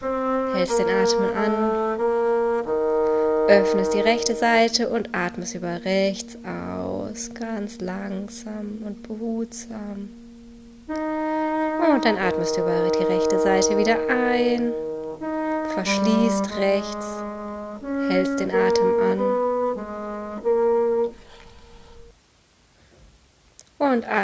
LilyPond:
\new Staff \with { instrumentName = "bassoon" } { \time 4/4 \tempo 4 = 91 c'4 ais4 a4 ais4 | dis2. ais4~ | ais1~ | ais1~ |
ais8 dis'2 dis4.~ | dis2. dis'4 | g4 gis2 cis'4 | ais4 b4 gis4 ais4 | }